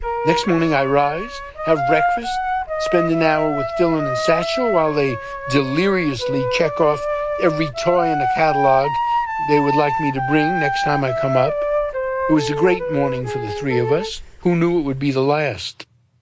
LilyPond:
\new Staff \with { instrumentName = "flute" } { \time 4/4 \tempo 4 = 136 ais'4 cis''2~ cis''8 dis''8 | f''4 fis''4 dis''4 e''4~ | e''4 dis''4 e''4 cis''4~ | cis''2 b'4 d''4~ |
d''4. e''8 fis''4 g''4 | ais''4 a''2 g''4~ | g''4 e''4 d''4 c''4 | a'4 b'4 gis'4 a'4 | }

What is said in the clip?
Next morning, I rise, have breakfast, spend an hour with Dylan and Satchel while they deliriously check off every toy in the catalog they would like me to bring next time I come up. It was a great morning for the three of us. Who knew it would be the last?